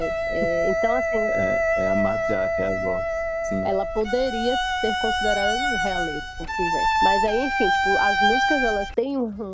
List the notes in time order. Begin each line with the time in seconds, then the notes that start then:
0.00 E5
4.03 F#5
6.47 A5
7.28 G5